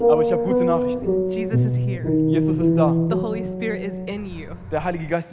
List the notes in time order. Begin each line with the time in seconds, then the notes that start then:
0.00 A#3
0.48 B3
1.05 F#3
1.52 B2
2.04 D#3
2.58 E3
3.09 F#3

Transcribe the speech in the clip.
Aber ich habe gute Nachrichten. Jesus is here. Jesus ist da. The Holy Spirit is in you. Der Heilige Geist